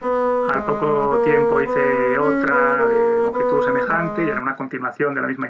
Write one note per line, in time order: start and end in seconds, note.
0.01 0.53 B3
0.53 1.08 G#3
1.10 1.64 A#3
1.64 2.19 B3
2.19 2.46 C#4
2.49 2.77 B3
2.77 3.32 A#3
3.32 3.87 B3
3.87 4.40 G#3